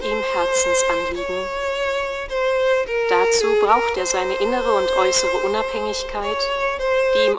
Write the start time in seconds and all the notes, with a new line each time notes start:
0.00 C5
1.15 C#5
2.29 C5
2.87 A#4
3.40 G#4
3.67 A#4
3.95 C5
6.22 C#5
6.78 C5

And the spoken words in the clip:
ihm Herzensanliegen. Dazu braucht er seine innere und äußere Unabhängigkeit, die ihm